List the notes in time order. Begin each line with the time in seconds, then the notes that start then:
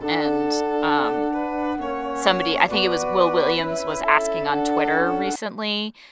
0.00 D4 A4 F#5
1.33 B4
1.78 A#3 C#4 C#5
2.67 B3 F#4 B4 D5
3.57 C#4 E4 E5
4.03 A4
4.45 D4 F#5
4.90 C#4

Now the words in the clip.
And um somebody, I think it was Will Williams was asking on Twitter recently.